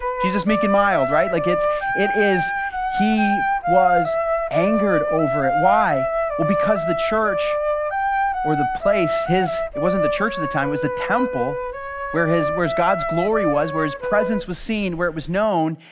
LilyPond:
\new Staff \with { instrumentName = "flute" } { \time 4/4 \tempo 4 = 133 b'4 d''4 e''4 d''4 | g''2 fis''4 g''4 | f''4 e''4 d''4. e''8 | f''4 e''4 d''4 e''4 |
d''4. g''4 fis''4 e''8~ | e''8 fis''8 e''8 d''4 cis''4 b'8~ | b'2 cis''4 d''4 | e''4. d''8 cis''4 b'4 | }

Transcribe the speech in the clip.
Jesus meek and mild, right? Like it's, it is, he was angered over it. Why? Well, because the church or the place, his, it wasn't the church at the time, it was the temple where, his, where God's glory was, where his presence was seen, where it was known,